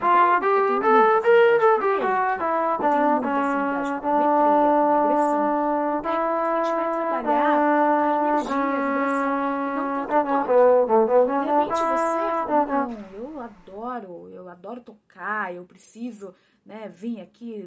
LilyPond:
\new Staff \with { instrumentName = "trombone" } { \time 4/4 \tempo 4 = 149 f'4 g'4 a'4 ais'4 | a'8 g'8 fis'4 e'4 d'4 | cis'2 d'2~ | d'2. e'4~ |
e'2 d'2~ | d'4 cis'2.~ | cis'4 d'8 cis'8 b4 a8 b8 | cis'8 d'8 e'2 d'8 cis'8 | }